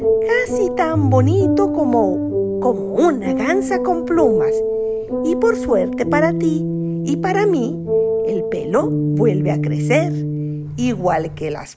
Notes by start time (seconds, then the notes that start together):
0.00 A3
0.47 B3
0.93 G#2
1.39 D4
2.30 G3
3.24 C4
3.68 B3
4.15 A3
5.09 B3
6.03 E3
7.85 A3
8.77 D3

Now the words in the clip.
casi tan bonito como como una gansa con plumas. Y por suerte para ti y para mí, el pelo vuelve a crecer, igual que las